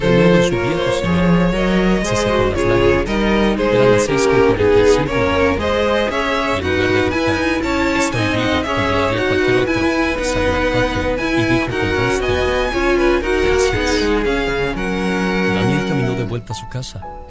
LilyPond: <<
  \new Staff \with { instrumentName = "violin" } { \time 4/4 \tempo 4 = 118 c''4 cis''2 dis''4~ | dis''4 cis''4 dis''4 c''4 | ais'4 gis'4 cis''4 dis''4 | e''4 fis''4 gis''4 a''4 |
gis''8 fis''8 e''4 fis''4 gis''4 | fis''2 gis''4 fis''4 | gis''2 fis''2 | f''4 fis''2. | }
  \new Staff \with { instrumentName = "violin" } { \time 4/4 a'4 ais'8 c''8 cis''2 | c''4 gis'4 ais'4 gis'4 | g'4 gis'4 ais'4 c''4 | cis''4 b'2 cis''4 |
dis''4 cis''4. b'4.~ | b'2. ais'4 | dis''4 cis''8 b'8 ais'4 gis'4~ | gis'4 ais'2. | }
  \new Staff \with { instrumentName = "viola" } { \time 4/4 f'2 gis'4 ais'4 | gis'8 fis'8 f'4 dis'2 | cis'4 dis'4 cis'4 gis'4~ | gis'4 fis'4 e'2 |
dis'4 gis'4 fis'4 e'4 | dis'2 e'4 fis'4~ | fis'4 f'4 fis'4 dis'4 | cis'1 | }
  \new Staff \with { instrumentName = "cello" } { \time 4/4 f4 ais4 f4 fis4 | gis4 cis4 g4 gis4 | ais4 b4 ais4 gis4 | cis'4 dis'4 e'8 dis'8 cis'4 |
c'4 cis'4 dis'4 e'4 | b2 e'4 dis'8 cis'8 | b4 cis'4 dis'8 ais8 b8 gis8 | cis'8 cis8 fis2. | }
>>